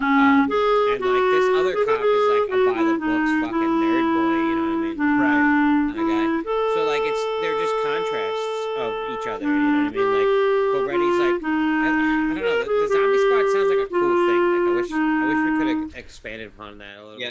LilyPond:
\new Staff \with { instrumentName = "clarinet" } { \time 4/4 \tempo 4 = 121 cis'4 gis'4 fis'4. gis'16 a'16 | gis'4 fis'8 e'8 dis'4 e'4~ | e'2 d'2 | e'4 a'2.~ |
a'2. d'4 | g'2 f'4 dis'4~ | dis'4 ais'8 gis'8 g'2 | f'2 dis'2 | }